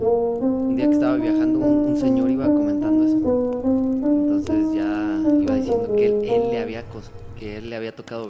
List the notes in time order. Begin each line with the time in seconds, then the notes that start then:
0.00 A#3
0.40 C4
0.79 D4
1.18 D#4
1.61 D4
2.00 C4
2.43 D4
2.81 D#4
3.24 B3
3.62 C4
4.02 D4
4.48 D#4
5.24 D4
5.46 C4
5.67 A#3
5.87 G#3
6.28 A#3